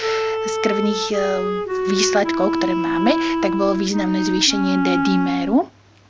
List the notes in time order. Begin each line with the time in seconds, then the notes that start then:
0.00 A4
1.11 G#4
1.66 F#4
2.22 E4
3.89 D#4
4.45 C#4